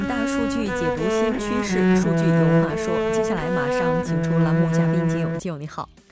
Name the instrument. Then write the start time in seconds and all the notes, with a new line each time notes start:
cello
0.00 C#4
0.66 B3
0.99 A3
1.37 G#3
1.69 F#3
2.02 E3
2.69 A3
3.40 B3
4.06 E3